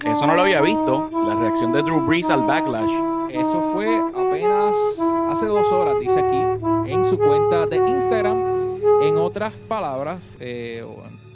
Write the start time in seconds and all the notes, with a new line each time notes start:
0.00 D4
0.55 D#4
1.09 E4
2.19 D#4
2.74 E4
3.31 D#4
3.83 E4
4.12 F#4
4.38 G#4
4.94 E4
5.50 G#4
6.02 F#4
6.59 E4
6.88 F#4
7.16 G#4
7.69 F#4
8.78 G#4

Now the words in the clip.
Eso no lo había visto. La reacción de Drew Brees al backlash. Eso fue apenas hace dos horas, dice aquí, en su cuenta de Instagram. En otras palabras, eh, o en